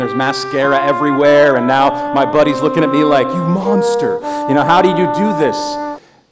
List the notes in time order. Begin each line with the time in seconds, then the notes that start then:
0.00 G4
0.61 F4
1.21 E4
1.78 D4
2.39 C4
3.63 A#3
4.21 D4